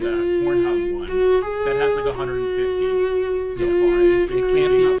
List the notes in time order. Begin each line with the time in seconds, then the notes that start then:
0.00 F4
1.07 F#4
1.42 G#4
2.14 F#4
3.56 F4
4.29 F#4